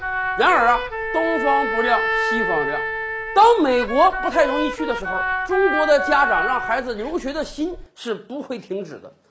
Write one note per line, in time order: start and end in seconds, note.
0.00 0.45 F#4
0.49 0.90 B4
0.90 3.63 A4
3.66 3.87 B4
3.87 4.10 C#5
4.11 4.31 F#4
4.31 4.76 B4
4.77 5.00 A#4
5.03 5.49 F#4
5.49 5.94 G4
5.95 6.86 F#4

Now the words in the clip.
然而啊，东方不亮西方亮。当美国不太容易去的时候，中国的家长让孩子留学的心是不会停止的。